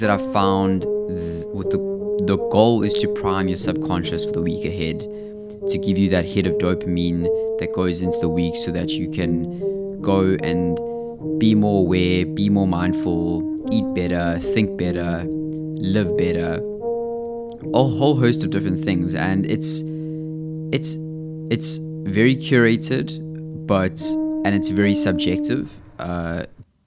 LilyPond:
\new Staff \with { instrumentName = "tuba" } { \time 4/4 \tempo 4 = 75 c'8 ais8 gis4 g8 gis8 ais8 gis8 | g8 dis8 gis2 g4 | gis4 a4 ais4 dis8 f8 | g8 dis8 ais4 dis2 |
dis'4 c'4 g8 f8 dis4 | gis4 ais4 dis2~ | dis1~ | dis2 dis'4 d'4 | }